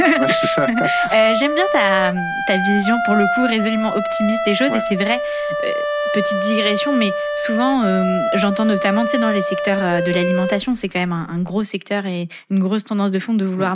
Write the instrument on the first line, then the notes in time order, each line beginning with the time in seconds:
clarinet
0.00 E5
0.73 F5
1.08 E5
1.42 D5
2.14 G5
2.83 F5
3.56 E5
4.93 D5
7.79 E5
8.47 D5
9.89 C5